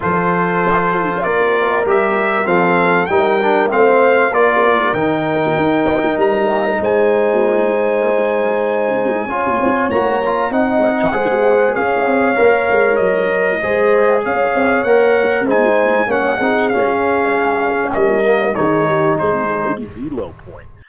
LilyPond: <<
  \new Staff \with { instrumentName = "trumpet" } { \time 4/4 \tempo 4 = 97 c''2 d''4 e''4 | f''4 g''4 f''4 d''4 | g''2 ais''4 gis''4~ | gis''1 |
ais''4 fis''2 f''4~ | f''4 dis''2 f''4 | fis''4 gis''4 fis''4 f''4~ | f''4 dis''4 cis''4 c''4 | }
  \new Staff \with { instrumentName = "horn" } { \time 4/4 a'2 ais'2 | a'4 ais'4 c''4 ais'4~ | ais'2. c''4~ | c''2. cis''4~ |
cis''4 dis''4 c''4 cis''4~ | cis''2 c''4 cis''4~ | cis''4 c''4 cis''8 gis'4.~ | gis'4 ais'4 gis'8 g'8 gis'4 | }
  \new Staff \with { instrumentName = "trombone" } { \time 4/4 f'2. g'4 | c'4 dis'8 d'8 c'4 f'4 | dis'1~ | dis'2. f'4 |
fis'8 f'8 dis'4 gis'2 | ais'2 gis'2 | ais'4 dis'4 cis'8 dis'8 cis'4~ | cis'4. ais8 dis'2 | }
  \new Staff \with { instrumentName = "tuba" } { \time 4/4 f2 ais4 g4 | f4 g4 a4 ais4 | dis4 dis'4 g4 gis4~ | gis2. cis'8 c'8 |
ais4 c'4 gis4 cis'8 c'8 | ais8 gis8 fis4 gis4 cis'8 c'8 | ais4 gis4 ais8 c'8 cis'4~ | cis'4 g4 dis4 gis4 | }
>>